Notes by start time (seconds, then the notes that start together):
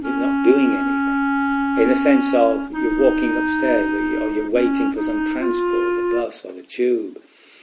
0.00 C#4
2.71 D#4
4.51 C#4
4.93 D#4
5.38 F4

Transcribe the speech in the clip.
You're not doing anything. In the sense of you're walking upstairs or, you, are waiting for some transport, the bus or the tube,